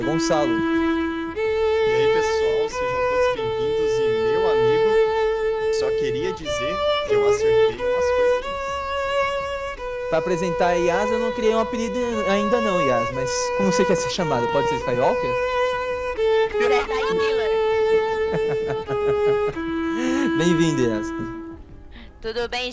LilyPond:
\new Staff \with { instrumentName = "violin" } { \time 4/4 \tempo 4 = 89 e'2 a'2 | b'4 a'2.~ | a'4. d''4 gis'8 a'8 b'8~ | b'8 cis''2 b'4.~ |
b'2 cis''4. b'8~ | b'4 ais'4 b'2 | a'8 gis'8 a'2. | gis'4 e'2. | }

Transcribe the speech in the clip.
Gonçalo. E aí, pessoal, sejam todos bem-vindos e meu amigo, só queria dizer que eu acertei umas coisinhas. Para apresentar a Yas, eu não criei um apelido ainda não, Yas, mas como você quer ser chamado? Pode ser Skywalker? Jedi Killer. Bem-vindo, Yas. Tudo bem,